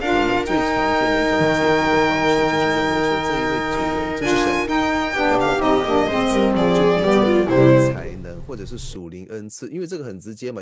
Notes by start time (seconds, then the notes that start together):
0.00 D4 F4 A#4 F5
0.45 D#4 G5
1.39 D#3
3.76 D#4
4.20 D4 F4 G#5
4.66 D#4 G5
5.13 B3 D4 G4
5.40 F5
5.58 C4 D#4 D#5
5.85 A#3 D4
6.07 G#3 C4 C5
6.30 G3 A#4
6.54 F3 G#4 D5
7.00 G3 B3 G4
7.25 F4
7.47 C3 G3 E4 C5